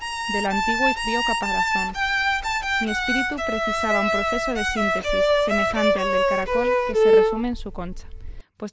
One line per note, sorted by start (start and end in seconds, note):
0.00 0.48 A#5
0.50 0.96 A5
0.96 1.42 A#5
1.42 1.90 A5
1.94 2.42 G5
2.43 2.62 A5
2.62 2.86 G5
2.86 3.34 F#5
3.37 4.55 E5
4.55 4.76 F#5
4.76 5.00 E5
5.03 5.48 D5
5.48 5.72 E5
5.75 5.97 D5
5.97 6.45 C#5
6.46 6.93 B4
6.93 7.40 A4